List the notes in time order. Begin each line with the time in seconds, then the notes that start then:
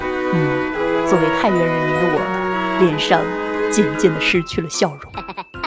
0.00 B3 D#4 F#4 B4
0.72 E3 E4 G#4
1.07 A#4 C#5
1.44 B2 F#4 B4 D#5
2.16 F#3 A#4 C#5
2.52 E4
2.86 G#3 D#4 G#4 B4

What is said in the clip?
嗯，作为太原人民的我，脸上渐渐的失去了笑容。